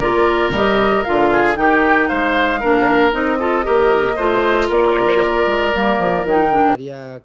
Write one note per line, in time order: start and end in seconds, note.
0.00 0.48 A#3
0.00 0.53 F4
0.00 1.29 A#4
0.00 0.52 D5
0.51 1.03 G3
0.51 1.05 G4
0.51 1.03 D#5
1.03 1.57 D3
1.03 1.55 F4
1.03 1.55 F5
1.31 1.57 G#4
1.55 2.09 D#3
1.55 2.59 D#4
1.55 2.08 G4
1.55 2.08 G5
2.08 2.63 G#3
2.08 2.60 C5
2.08 3.12 F5
2.60 3.13 A#3
2.60 3.12 D4
2.60 3.38 A#4
3.12 3.65 C4
3.12 3.38 D#4
3.12 4.70 D#5
3.39 3.63 F4
3.39 3.65 A4
3.63 4.17 A#3
3.63 4.15 G4
3.63 4.16 A#4
4.16 4.69 A3
4.16 5.73 F4
4.16 4.68 C5
4.68 5.46 A#3
4.68 6.75 A#4
4.68 6.27 D5
5.46 5.72 G#3
5.73 5.98 G3
5.73 6.26 A#3
5.98 6.24 F3
6.24 6.75 D#3
6.24 6.51 D#4
6.24 6.75 G5
6.51 6.75 D4